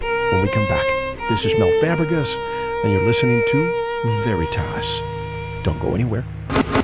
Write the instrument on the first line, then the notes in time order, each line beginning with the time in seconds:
violin
0.01 A#4
0.45 C5
1.18 A#4
1.42 A4
1.87 A#4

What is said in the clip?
When we come back, this is Mel Fabregas, and you're listening to Veritas. Don't go anywhere.